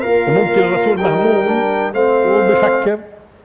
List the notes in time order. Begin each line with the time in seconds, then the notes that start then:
0.00 A#3 F4 A#4 F5
0.96 G3 D#4 A#4 G5
1.45 D4
1.92 A3 C4 C5 F5